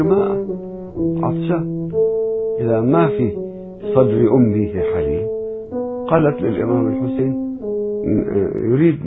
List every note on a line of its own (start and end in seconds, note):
0.02 0.47 G3
0.47 0.94 F#3
0.96 1.91 E3
1.91 2.86 A3
2.86 3.33 G#3
3.33 3.81 F#3
3.82 4.75 G#3
4.75 5.70 A3
5.71 6.66 B3
6.66 7.60 C4
7.60 8.55 G#3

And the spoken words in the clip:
ماء. عطشان إذا ما في صدر أمه حليب قالت للإمام الحسين يريد